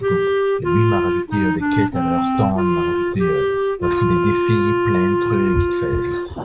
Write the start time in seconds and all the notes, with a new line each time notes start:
0.00 G4
0.61 F4
1.28 D#4
1.58 D4
1.90 C4
2.54 F4
3.16 G4
3.78 F4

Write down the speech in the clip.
et tout. Lui, il m'a rajouté euh, des quêtes à leur stand, il m'a rajouté euh, euh, des défis, plein de trucs. Il fait...